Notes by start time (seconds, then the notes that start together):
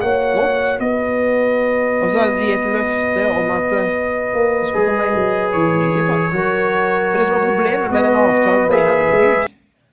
0.00 A#3 F#4 C#5 F#5
0.79 B3 B4 D#5
4.33 A#3
4.73 G#3 G#4
5.15 F#3
5.52 E3 C#5
6.32 F#3 F#4 A#4
7.90 B3 B4 D#5
8.68 A#3 G#4 E5
9.11 G#3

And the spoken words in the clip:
alt godt. Og så hadde de et løfte om at eh, det skulle komme en ny pakt. For det som var problemet med den avtalen de hadde med Gud,